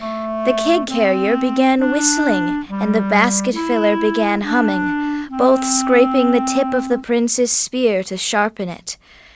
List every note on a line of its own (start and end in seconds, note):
0.00 0.87 A3
0.87 1.76 C4
1.78 2.66 D4
2.66 3.52 G3
3.52 4.40 E4
4.42 5.28 D4
5.28 7.03 C4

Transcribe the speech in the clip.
The keg carrier began whistling, and the basket filler began humming, both scraping the tip of the prince's spear to sharpen it.